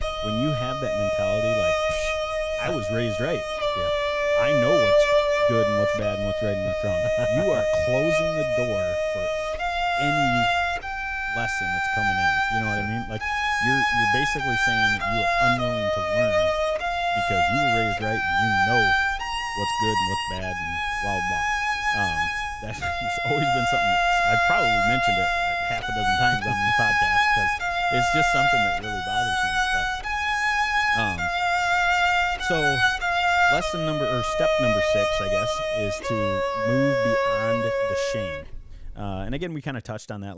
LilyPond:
\new Staff \with { instrumentName = "violin" } { \time 4/4 \tempo 4 = 50 dis''2. d''4~ | d''4 dis''2. | f''4 g''2 gis''4 | g''8 f''8 dis''4 f''4 g''4 |
ais''4 gis''2 f''4~ | f''4. fis''8 gis''4 f''4 | fis''4 gis''4 f''4 fis''8 f''8 | dis''2 cis''2 | }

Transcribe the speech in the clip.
when you have that mentality, like, Psh, I was raised right. Yeah. I know what's good and what's bad and what's right and what's wrong. you are closing the door for any lesson that's coming in. You know what I mean? Like you're you're basically saying that you are unwilling to learn because you were raised right and you know what's good and what's bad and blah blah. blah. Um, that's it's always been something that's I've probably mentioned it uh, half a dozen times on these podcasts because it's just something that really bothers me. But um, so lesson number or step number six, I guess, is to move beyond the shame. Uh, and again, we kind of touched on that.